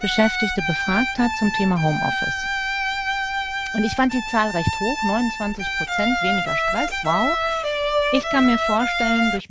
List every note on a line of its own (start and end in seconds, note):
0.00 0.57 F#5
0.57 1.16 G5
1.17 1.75 A5
1.75 4.09 G5
4.09 5.56 A5
5.59 5.87 G5
5.87 6.46 F5
6.46 6.75 E5
6.75 6.90 F5
6.90 7.04 G5
7.04 7.63 E5
7.63 8.22 D5
8.22 8.79 E5
8.79 9.38 F5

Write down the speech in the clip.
Beschäftigte befragt hat zum Thema Homeoffice. Und ich fand die Zahl recht hoch, 29 Prozent weniger Stress. Wow. Ich kann mir vorstellen, durch